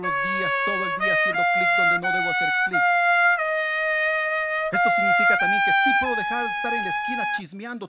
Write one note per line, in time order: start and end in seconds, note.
0.02 0.99 C#5
0.99 1.33 D#5
1.33 2.00 F5
2.03 2.70 F#5
2.72 3.37 F5
3.37 4.72 D#5
4.72 5.39 F5
5.39 6.04 G5
6.04 7.39 G#5